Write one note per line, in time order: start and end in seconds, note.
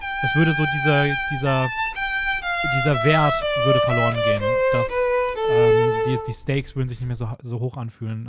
0.00 1.44 G5
1.44 1.93 A5
1.95 2.41 G5
2.41 2.90 F5
2.93 3.41 E5
3.41 3.89 D5
3.89 4.13 E5
4.14 4.39 D5
4.39 4.88 C5
4.89 5.35 B4
5.35 6.33 A4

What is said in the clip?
es würde so dieser, dieser, dieser Wert würde verloren gehen, dass ähm, die, die Stakes würden sich nicht mehr so, so hoch anfühlen.